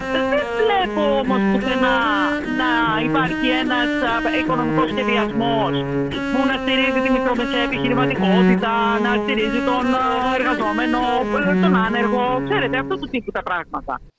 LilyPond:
\new Staff \with { instrumentName = "cello" } { \time 4/4 \tempo 4 = 147 c'4 ais4 gis4 g4 | c'4 d'4 dis'4 dis4 | dis'4 d'4 dis'4 dis4 | gis4 cis2 cis'4 |
c'2 cis'4 cis4 | fis4 gis2 cis'4 | c'8 ais8 c'8 d'8 dis'4 ais8 gis8 | fis4 gis4 cis2 | }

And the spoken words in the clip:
Δεν βλέπω όμως πουθενά να υπάρχει ένας α, οικονομικός σχεδιασμός που να στηρίζει τη μικρομεσαία επιχειρηματικότητα, να στηρίζει τον α, εργαζόμενο, ε, τον άνεργο, ξέρετε, αυτού του τύπου τα πράγματα.